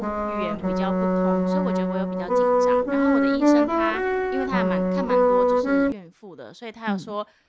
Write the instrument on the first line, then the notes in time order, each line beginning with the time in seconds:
bassoon
0.00 G#3
0.62 F#3
2.27 B3
2.85 C#4
3.39 D4
3.67 E4
3.93 F#4
4.51 F#3
5.06 B3
5.62 C#4